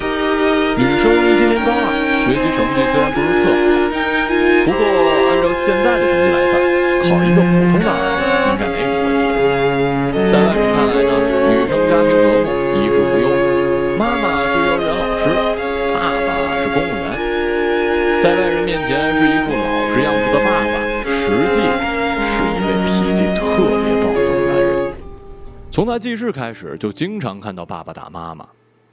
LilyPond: <<
  \new Staff \with { instrumentName = "violin" } { \time 4/4 \tempo 4 = 77 dis''4 f''4 g''4 gis''4~ | gis''4 g''8 gis''8 ais''4 gis''4~ | gis''2 fis''4 f''4~ | f''4 dis''4 cis''4 c''4 |
cis''2 f''4 dis''4 | f''2 gis''2 | g''4 gis''2 f''4~ | f''4 dis''2 cis''4 | }
  \new Staff \with { instrumentName = "violin" } { \time 4/4 ais'2. c''4 | ais'2 c''2~ | c''2 cis''4 gis'4~ | gis'4 a'8 gis'4 fis'8 gis'4~ |
gis'2 cis''4 dis''4 | cis''2 ais'2~ | ais'4 c''2 gis'4 | ais'2 gis'2 | }
  \new Staff \with { instrumentName = "viola" } { \time 4/4 g'4 f'4 dis'2 | f'4 dis'8 f'8 g'4 f'4~ | f'2 cis'2~ | cis'4. c'8 cis'4 dis'4 |
f'2 gis'2~ | gis'2 f'2 | dis'2. cis'4~ | cis'2 c'4 f'4 | }
  \new Staff \with { instrumentName = "cello" } { \time 4/4 dis'4 d'4 cis'4 c'4 | d'4 dis'4 e'4 f'4~ | f'4 f4 ais8 c'8 cis'4 | cis4 fis8 gis8 a4 gis4 |
cis2 cis'4 c'4 | cis'2 d'2 | dis'4 gis2 cis'8 c'8 | ais8 gis8 fis4 gis4 cis4 | }
>>